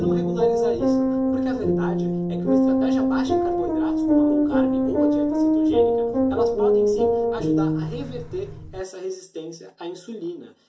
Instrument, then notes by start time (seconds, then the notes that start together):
tuba
0.00 F3
0.37 A#3
0.79 C4
1.63 F3
2.45 C4
3.29 F4
3.68 D#4
4.07 D4
4.51 C4
4.94 D4
5.31 D#4
5.72 A#3
6.13 C4
6.36 A#3
6.55 G#3
6.98 A#3
7.39 D#3